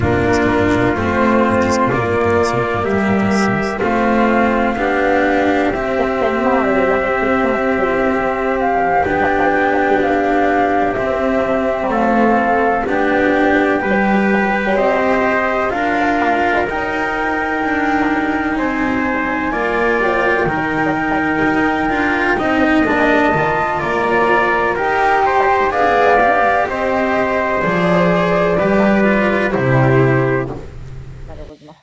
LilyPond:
<<
  \new Staff \with { instrumentName = "flute" } { \time 4/4 \tempo 4 = 63 ais'4 c''4 d''4 e''4 | f''2 e''2~ | e''4 f''8 g''4 f''4 e''8~ | e''8 f''4 g''2 dis''8~ |
dis''8 f''4 g''2 gis''8~ | gis''4 g''2. | a''4 ais''4 g''4 f''4 | dis''4 d''2 c''4 | }
  \new Staff \with { instrumentName = "trumpet" } { \time 4/4 f'2. g'4 | f'4 g'2.~ | g'1~ | g'8 a'4 g'4 b'4 c''8~ |
c''8 ais'2. c''8~ | c''8 d''4 ais'2 dis''8~ | dis''4 d''4 ais'8 c''8 d''4 | c''2 b'4 g'4 | }
  \new Staff \with { instrumentName = "cello" } { \time 4/4 d'4 c'4 ais2 | c'4 d'4 c'2~ | c'4. d'2 c'8~ | c'4. d'4 g'4.~ |
g'8 f'4 dis'2~ dis'8~ | dis'8 f'4 dis'4. f'8 dis'8 | d'8 f'4. g'4 gis'8 g'8~ | g'4 gis'4 g'8 f'8 e'4 | }
  \new Staff \with { instrumentName = "double bass" } { \time 4/4 ais4 a4 ais4 g4 | a4 b4 c'2~ | c'4. b2 c'8~ | c'8 a4 b4 g4 c'8~ |
c'8 d'4 dis'4 d'4 c'8~ | c'8 ais4 dis4 dis'8 d'8 c'8 | ais8 dis8 ais4 dis'4 b4 | c'4 f4 g4 c4 | }
>>